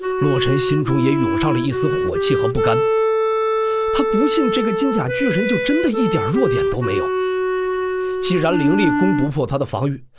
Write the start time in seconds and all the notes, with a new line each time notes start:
0.00 F#4
0.84 E4
1.68 F#4
2.12 G4
2.54 A4
5.06 B4
5.92 A4
6.33 G4
6.79 F#4
8.47 D4